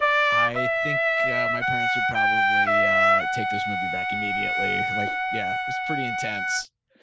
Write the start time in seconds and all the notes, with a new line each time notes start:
0.00 D5
0.54 E5
1.60 F#5
2.14 G5
2.66 E5
3.19 F#5